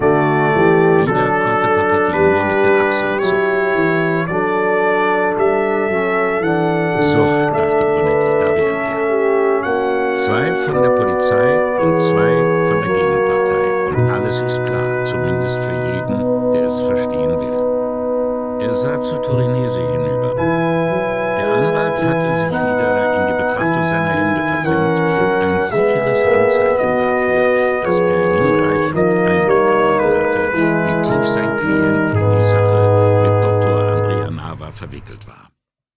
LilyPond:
<<
  \new Staff \with { instrumentName = "trumpet" } { \time 4/4 \tempo 4 = 56 d''4 a'4 b'4 cis''4 | d''4 e''4 fis''4 e''4~ | e''4 fis''4 d''4 cis''4~ | cis''4 b'2 fis''4~ |
fis''2. gis''4~ | gis''4 fis''4 gis''4 fis''4 | e''4 dis''4 cis''4 dis''8 cis''8 | b'4 ais'4 gis'2 | }
  \new Staff \with { instrumentName = "horn" } { \time 4/4 fis'8 g'8 a'4 g'2 | a'2.~ a'8 b'8 | a'8 g'8 fis'2 gis'4 | fis'2. b'4~ |
b'1~ | b'2. ais'4 | gis'4 fis'4 gis'4 dis'4~ | dis'8 e'4 dis'2~ dis'8 | }
  \new Staff \with { instrumentName = "trombone" } { \time 4/4 a4 d'2 e'4 | d'4. cis'8 d'2 | cis'2 b2 | ais4 dis'2.~ |
dis'2. e'4~ | e'4 dis'4 e'4 cis'4 | b2. ais4~ | ais8 gis4 g8 b2 | }
  \new Staff \with { instrumentName = "tuba" } { \time 4/4 d8 e8 fis4 g4 fis8 e8 | fis4 g8 fis8 e8 d8 a4~ | a4 ais4 b4 e4 | fis4 b,2 b4~ |
b2 b,4 e8 fis8 | gis8 e8 b4 e8 dis8 e8 fis8 | gis8 ais8 b4 f8 dis8 f8 g8 | gis8 e8 cis8 dis8 gis,2 | }
>>